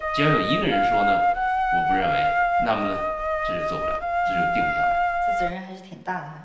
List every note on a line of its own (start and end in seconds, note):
0.00 0.66 D#5
0.69 1.34 F5
1.34 2.00 F#5
2.00 2.67 F5
2.68 4.00 D#5
4.00 5.50 F5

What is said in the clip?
只要有一个人说呢，我不认为，那么呢，这就做不了，这就定不下来。这责任还是挺大的哈。